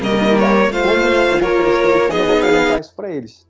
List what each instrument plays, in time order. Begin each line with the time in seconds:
0.00 cello G3, viola A#3, violin A#4 D#5
0.38 violin C#5
0.67 cello A3, viola F4, violin C5 F5
1.41 cello A#3, violin A#4 C#5
2.10 cello B3, viola D#4, violin G#4 D#5
2.41 violin F5